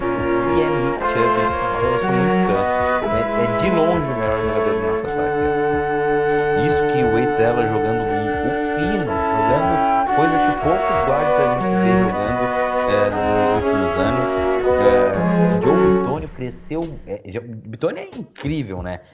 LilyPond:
<<
  \new Staff \with { instrumentName = "flute" } { \time 4/4 \tempo 4 = 119 ais'2 c''4 cis''4~ | cis''4 dis''4 e''2 | cis''2 fis''2~ | fis''1~ |
fis''2 a''4 g''4 | fis''4 e''4 d''4 cis''4 | dis''2 fis''4 e''4~ | e''4 dis''4 cis''8 b'8 a'4 | }
  \new Staff \with { instrumentName = "viola" } { \time 4/4 f'2 c''4. ais'8~ | ais'4 b'2. | a'1~ | a'1~ |
a'1~ | a'8 b'8 cis''4 b'4 ais'4 | b'2 gis'2 | fis'2 gis'4 fis'4 | }
  \new Staff \with { instrumentName = "trombone" } { \time 4/4 cis'2 f'2 | fis'2 e'2~ | e'2 d'2~ | d'1~ |
d'2 e'2 | fis'1~ | fis'2 dis'4 cis'4~ | cis'4 b4 gis4 cis'4 | }
  \new Staff \with { instrumentName = "cello" } { \time 4/4 ais,4 ais4 a4 ais4 | fis4 b4 gis2 | a2 d2~ | d1 |
d'2 cis'2 | d'4 ais4 b4 fis4 | b2 c'4 cis'4 | ais4 b4 f4 fis4 | }
>>